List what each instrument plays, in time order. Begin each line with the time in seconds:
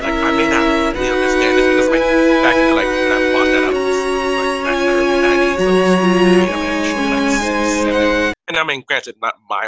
0.00 cello C#4, viola E4, violin A#4 E5
0.94 cello D#4, viola F#4, violin B4 F#5
1.88 cello E4, viola E4, violin G#5
2.77 cello D#4, viola F#4, violin F#5
3.68 cello C#4, violin C#5 A#5
4.64 viola F4, violin G#5
5.55 cello F#3, viola F#4, violin A#5
6.02 viola F4
6.46 cello G#3, viola D#4, violin G#5
6.96 viola C#4
7.40 viola D#4, violin C5
7.90 violin F#5